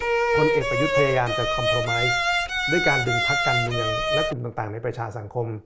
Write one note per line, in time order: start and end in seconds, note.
0.00 0.60 A#4
0.60 1.22 C#5
1.26 1.86 D#5
1.86 2.48 F5
2.48 3.06 F#5
3.06 3.68 F5
3.70 4.32 D#5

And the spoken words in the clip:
พลเอกประยุทธ์พยายามจะคอม p r o m i s e ด้วยการดึงพรรคการเมือง และกลุ่มต่างๆ ในประชาสังคม